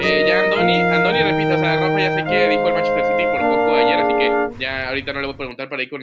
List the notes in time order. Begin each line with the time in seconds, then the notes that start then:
0.00 F#3 D#4 A#4 D#5
0.55 F3 F5
1.11 D#3 G5
2.25 G#3 C5 F5
3.38 A#3 D4 A#4
3.95 G#4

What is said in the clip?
Eh, ya Andoni, Andoni repite, o sea, Rafa ya sé que dijo el Manchester City por poco ayer, así que ya ahorita no le voy a preguntar para ir con